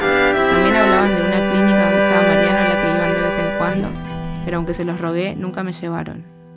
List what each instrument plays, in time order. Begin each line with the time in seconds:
0.00 cello B3 D4, trumpet G4, violin F5
0.32 cello C4 E4, violin E5
0.69 cello F#4, trumpet A4
1.02 cello G3 G4, trumpet B4, violin D5